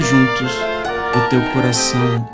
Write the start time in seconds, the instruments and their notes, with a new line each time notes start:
0.00 bassoon A#3, cello A#4, oboe D5 F5
0.42 bassoon A3, cello F4, oboe C5
0.87 bassoon A#3, oboe A#4 D5
1.29 cello D#4, bassoon D#4, oboe G5
1.53 bassoon D4, cello F4
1.73 bassoon C4, cello G4, oboe D#5
1.98 bassoon A#3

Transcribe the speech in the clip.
juntos do Teu coração